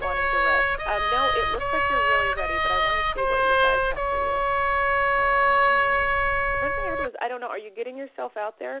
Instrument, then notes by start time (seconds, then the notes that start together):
oboe
0.00 C#5
0.78 D#5
1.59 C#5
2.36 D#5
3.16 C5
3.94 C#5